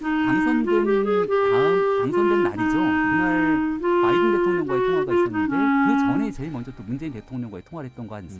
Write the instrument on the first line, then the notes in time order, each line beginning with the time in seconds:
clarinet
0.00 D#4
0.64 F4
0.84 G4
1.04 G#4
1.27 G4
2.09 F4
2.54 D#4
3.80 F4
4.64 F#4
5.06 F4
5.30 D#4
5.47 C#4